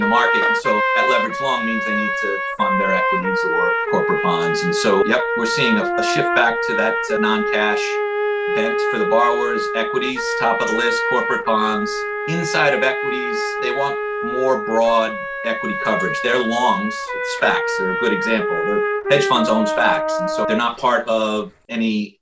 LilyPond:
\new Staff \with { instrumentName = "trumpet" } { \time 4/4 \tempo 4 = 93 ais'4 c''4 cis''2 | c''4 ais'4 gis'2 | ais'4 f'4 ais'4 gis'4~ | gis'2.~ gis'8. ais'16~ |
ais'4.~ ais'16 gis'2~ gis'16~ | gis'2. cis''4~ | cis''2~ cis''8 b'8 ais'4~ | ais'8 gis'4 g'8 dis'2 | }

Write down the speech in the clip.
the market. And so that leverage long means they need to fund their equities or corporate bonds. And so, yep, we're seeing a, a shift back to that uh, non cash bent for the borrowers, equities, top of the list, corporate bonds. Inside of equities, they want more broad equity coverage. Their longs, SPACs, they're a good example. They're hedge funds own SPACs. And so they're not part of any